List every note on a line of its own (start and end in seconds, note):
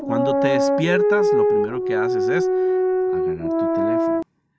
0.00 0.83 C#4
0.83 1.67 G#4
1.70 3.39 F#4
3.39 4.23 E4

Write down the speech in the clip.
Cuando te despiertas, lo primero que haces es agarrar tu teléfono.